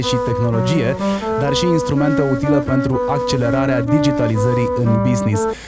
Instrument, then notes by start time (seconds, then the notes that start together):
bassoon
0.01 B3
0.51 F#3
0.98 G3
1.20 A3
1.44 B3
1.94 C#4
2.41 D4
2.65 C#4
2.91 B3
3.38 C#4
3.85 D4
4.33 B3
4.84 G3
5.31 A3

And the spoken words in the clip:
și tehnologie, dar și instrumente utile pentru accelerarea digitalizării în business.